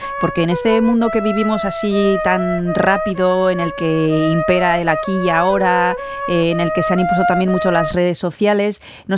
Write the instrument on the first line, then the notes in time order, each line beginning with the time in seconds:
flute
0.00 C#5
0.48 B4
0.98 E5
1.90 D#5
2.37 E5
2.65 D#5
3.14 C#5
4.08 D#5
4.56 E5
4.83 D#5
5.03 C#5
5.49 B4
5.97 C#5
6.48 D#5
6.95 F5
7.44 D#5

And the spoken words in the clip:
porque en este mundo que vivimos así tan rápido, en el que impera el aquí y ahora, eh, en el que se han impuesto también mucho las redes sociales, no